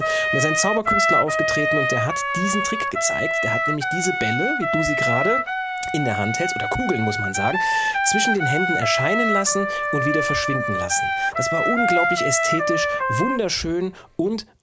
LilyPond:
\new Staff \with { instrumentName = "trumpet" } { \time 4/4 \tempo 4 = 143 dis''2 e''4 dis''4~ | dis''4 cis''2 e''4~ | e''4 fis''2 e''4~ | e''4 fis''2.~ |
fis''4. g''8 a''4 g''4 | fis''4 e''4. d''4.~ | d''2 g''4 e''4 | f''4 e''4 d''4 c''4 | }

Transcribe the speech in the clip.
Und er ist ein Zauberkünstler aufgetreten und der hat diesen Trick gezeigt. Der hat nämlich diese Bälle, wie du sie gerade in der Hand hältst, oder Kugeln muss man sagen, zwischen den Händen erscheinen lassen und wieder verschwinden lassen. Das war unglaublich ästhetisch, wunderschön und